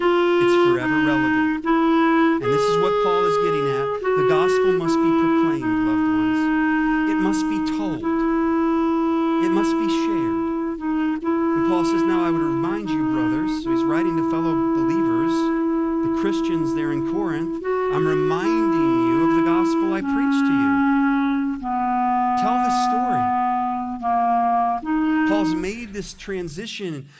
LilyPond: \new Staff \with { instrumentName = "clarinet" } { \time 4/4 \tempo 4 = 75 f'4 dis'4 e'4 gis'4~ | gis'4 fis'4 e'4 dis'4~ | dis'2 e'2~ | e'4. dis'8 e'2 |
dis'4 e'2.~ | e'2 fis'4 e'4~ | e'4 cis'2 b4~ | b2 ais4 dis'4 | }